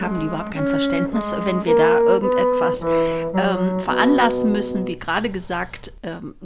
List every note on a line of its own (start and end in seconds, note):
0.00 0.53 G#3
0.53 1.08 C#4
1.12 1.65 G#3
1.65 2.20 A#3
2.20 2.75 B3
2.80 3.32 E3
3.32 3.86 F#3
3.86 4.96 B2